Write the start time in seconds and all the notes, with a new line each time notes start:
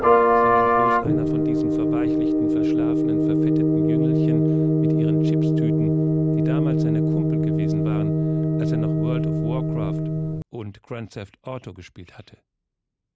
0.00 A#3 F4 A#4 D5
1.01 D#3 G4 D#5